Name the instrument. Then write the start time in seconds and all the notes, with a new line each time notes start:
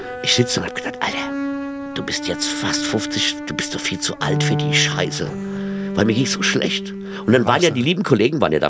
double bass
0.00 B3
1.07 C#4
2.11 D4
4.21 D3
5.28 G3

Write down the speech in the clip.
Ich sitze und hab gedacht, Alter, du bist jetzt fast 50, du bist doch viel zu alt für die Scheiße. Weil mir ging's so schlecht. Und dann waren ja die lieben Kollegen waren ja da.